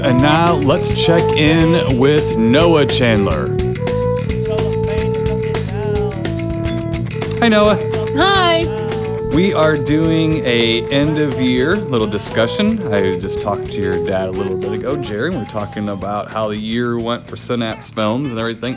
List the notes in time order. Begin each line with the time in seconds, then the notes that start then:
0.00 E4
0.44 F#4
0.72 G#4
0.95 A4
1.42 B4
1.90 A4
3.07 G4
3.31 F#4
3.77 B4
4.25 A4
5.70 G#4
6.11 E4
7.11 A4
12.28 B4
12.76 A4
13.22 G#4
13.46 F#4
13.68 G#4
14.16 F#4
14.87 F4